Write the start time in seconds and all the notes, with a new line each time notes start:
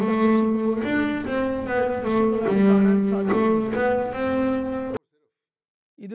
0.00 A3
0.84 D4
1.26 C4
1.66 B3
2.04 A3
2.47 G3
3.32 A3
3.74 B3
4.12 C4